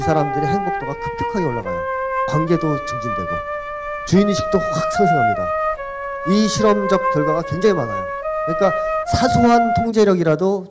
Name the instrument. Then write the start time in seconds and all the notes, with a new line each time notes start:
flute
0.00 G4
0.80 A#4
1.64 C5
2.45 D5
4.13 D#5
4.94 F5
5.34 D#5
5.76 C#5
6.58 C5
7.41 C#5
8.22 D#5
9.04 F5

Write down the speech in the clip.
사람들의 행복도가 급격하게 올라가요. 관계도 증진되고 주인의식도 확 상승합니다. 이 실험적 결과가 굉장히 많아요. 그러니까 사소한 통제력이라도